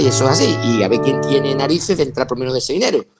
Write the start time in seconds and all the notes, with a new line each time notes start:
0.00 A2 C#4 G4 E5
0.44 F#4
0.85 D3 A3 D5